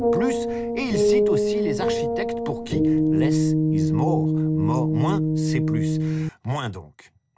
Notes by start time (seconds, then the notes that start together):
0.00 A#3
0.91 G#3
1.80 A#3
2.71 D#3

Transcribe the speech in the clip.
plus et il cite aussi les architectes pour qui less is more, more moins c'est plus. Moins donc.